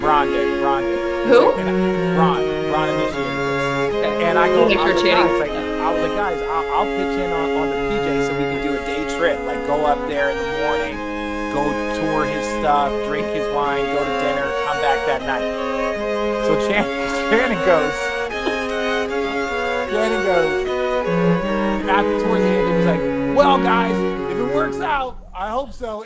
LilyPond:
<<
  \new Staff \with { instrumentName = "violin" } { \time 4/4 \tempo 4 = 77 cis''2. dis''4 | f''4 dis''4 cis''4 dis''4 | f''1~ | f''4 g''4 gis''2~ |
gis''8 dis''4 f''4 fis''4 dis''8~ | dis''4. f''4 fis''4 gis''8 | fis''8 f''4 fis''4 dis''8 cis''4 | b'2 ais'4 gis'4 | }
  \new Staff \with { instrumentName = "violin" } { \time 4/4 gis'4 ais'2~ ais'8 c''8 | cis''4 c''4 ais'4 gis'4~ | gis'1~ | gis'4 ais'4 c''2~ |
c''4. cis''2 dis''8 | cis''8 c''4 cis''2 dis''8~ | dis''8 cis''2 b'4 ais'8 | gis'2 fis'2 | }
  \new Staff \with { instrumentName = "viola" } { \time 4/4 f'2 fis'2 | gis'4. fis'8 f'4 dis'4 | cis'1~ | cis'4. dis'2~ dis'8~ |
dis'8 gis'2 ais'4 gis'8~ | gis'2~ gis'8 ais'4 gis'8~ | gis'4. fis'4. gis'8 dis'8~ | dis'4 cis'2. | }
  \new Staff \with { instrumentName = "cello" } { \time 4/4 cis'4 ais4 fis8 f8 dis4 | cis4 gis4 ais4 c'4 | cis'2 cis4 cis'4 | b4 ais4 gis2~ |
gis4. cis'8 c'8 ais4 c'8~ | c'8 gis4 cis'4 c'8 ais8 c'8~ | c'8 cis'8 b8 ais4 b8 f8 g8 | gis8 fis8 f8 cis8 fis4 cis4 | }
>>